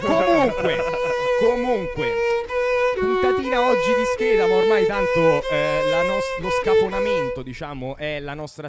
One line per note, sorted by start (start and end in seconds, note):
0.00 0.48 C#5
0.48 1.95 B4
1.95 2.44 A#4
2.48 2.96 B4
2.96 3.43 F#4
3.43 4.17 B4
4.18 4.91 A4
4.92 5.41 B4
5.42 6.40 C5
6.43 6.64 B4
6.64 6.88 A4
6.90 7.39 B4